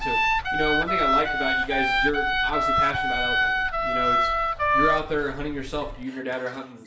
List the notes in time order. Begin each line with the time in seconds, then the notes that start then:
0.00 A5
0.44 F#5
0.86 E5
1.24 F#5
1.69 G5
2.13 F#5
2.52 E5
2.92 F#5
3.72 E5
4.59 D5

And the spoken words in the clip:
So, you know, one thing I like about you guys is you're obviously passionate about elk hunting. You know, it's you're out there hunting yourself. You and your dad are hunting.